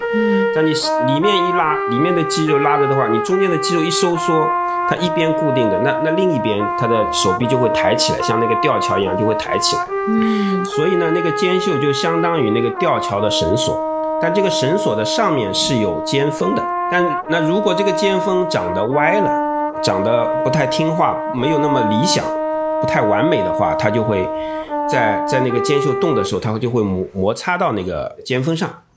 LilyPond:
\new Staff \with { instrumentName = "trombone" } { \time 4/4 \tempo 4 = 73 ais'4 dis'8 f'8 g'4 gis'4 | g'4 f'4 dis'2 | f'4 dis'4 f'4 dis'8 f'8 | g'4 gis'2 g'8 f'8 |
dis'1 | f'4 dis'2 d'4 | dis'2 d'4 dis'4~ | dis'2 d'4 g'4 | }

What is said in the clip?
嗯，在你里面一拉，里面的肌肉拉着的话，你中间的肌肉一收缩，它一边固定的，那那另一边它的手臂就会抬起来，像那个吊桥一样就会抬起来。嗯，所以呢，那个肩袖就相当于那个吊桥的绳索，但这个绳索的上面是有尖峰的。但那如果这个尖峰长得歪了，长得不太听话，没有那么理想，不太完美的话，它就会在在那个肩袖动的时候，它就会摩摩擦到那个尖峰上。